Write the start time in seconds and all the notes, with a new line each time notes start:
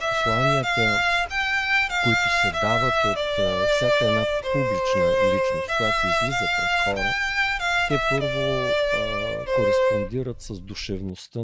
0.00 E5
0.63 F5
1.30 G5
1.89 F5
2.53 E5
3.15 D5
4.42 C5
5.68 E5
6.30 F5
6.96 G5
7.59 F5
7.89 E5
8.20 D5
9.46 C5